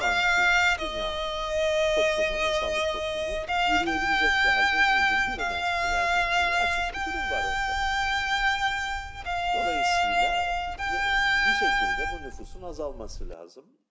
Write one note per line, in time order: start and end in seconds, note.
0.00 0.77 F5
0.78 3.47 D#5
3.48 3.85 F5
3.85 5.38 G5
5.38 6.92 F5
6.93 9.24 G5
9.25 10.77 F5
10.77 12.31 G5